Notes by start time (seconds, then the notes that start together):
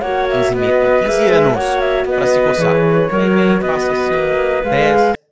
0.00 A#3 F#4 C#5 F#5
0.29 E5
0.52 B3 B4 D#5
1.05 A#3 G#4 E5
1.30 G#3
1.54 A#3 F#4 C#5 F#5
1.79 E5
2.04 B3 B4 D#5
2.57 E3 G#4 C#5
3.10 F#3 F#4 A#4
3.60 B3 B4 D#5
4.14 A#3
4.63 G#3 G#4 F5